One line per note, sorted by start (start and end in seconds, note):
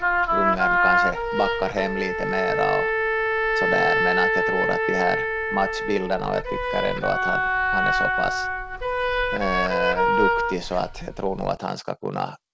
0.00 0.26 F4
0.26 0.55 E4
0.58 1.13 F4
1.13 1.72 A#4
1.75 6.44 A4
6.44 7.01 B4
7.01 8.77 F#4
8.81 9.39 B4
9.39 9.69 C#5
9.69 9.95 B4
9.95 10.54 A#4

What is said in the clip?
Ungern kanske backar hem lite mera och så där, men att jag tror att de här matchbilderna och jag tycker ändå att han, han är så pass eh, duktig så att jag tror nog att han ska kunna